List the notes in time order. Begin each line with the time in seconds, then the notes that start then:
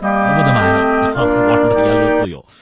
0.00 G3 A#3 G4 D#5
0.58 A3 C4
1.12 A#3 D4 F4 D5
1.70 D#4 G4